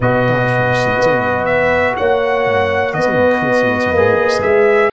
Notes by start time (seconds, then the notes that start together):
0.00 B2 F#4 B4 D#5
0.98 B3
1.45 E5
1.96 A#3 C#5 F#5
2.93 B3 B4 D#5
3.92 A#3 G#4
4.42 G#3 E5